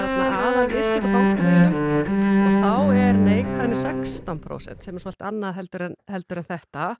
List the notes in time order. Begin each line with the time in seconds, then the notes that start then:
0.00 C4
0.34 B3
0.72 A3
1.02 G3
1.39 F3
1.71 D3
2.07 G3
2.76 G2
3.43 C3